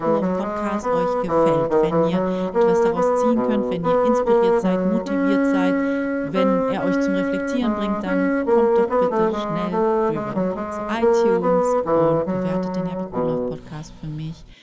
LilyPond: \new Staff \with { instrumentName = "bassoon" } { \time 4/4 \tempo 4 = 142 e8 fis8 gis4 b4 e4 | dis8 e8 fis4 ais4 b4 | b,4 b4 ais4 fis4 | cis'2. c'4 |
cis'2 gis4 cis'4 | ais4 b8 a8 gis4 a4 | gis8 fis8 gis4 ais4 b4 | e4 fis2 b,4 | }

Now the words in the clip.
Cool Love Podcast euch gefällt, wenn ihr etwas daraus ziehen könnt, wenn ihr inspiriert seid, motiviert seid, wenn er euch zum Reflektieren bringt, dann kommt doch bitte schnell rüber zu iTunes und bewertet den Happy Cool Love Podcast für mich.